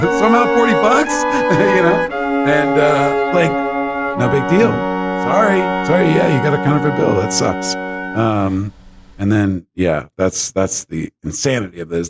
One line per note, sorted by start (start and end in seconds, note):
0.00 1.03 A#3
0.00 1.01 C#4
0.00 1.05 C#5
0.00 1.04 F#5
1.01 2.04 D4
1.01 2.09 B4
1.01 2.08 G#5
1.08 2.07 B3
2.06 8.27 C#4
2.06 3.10 C#4
2.06 4.16 G#4
2.06 4.17 F5
3.12 4.14 C#3
4.14 8.28 F#3
4.14 8.30 A#4
4.14 8.31 F#5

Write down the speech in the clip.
So I'm out 40 bucks, you know? And uh, like, no big deal. Mhm. Sorry. Sorry. Yeah, you got a counterfeit bill. That sucks. Um, and then, yeah, that's that's the insanity of this.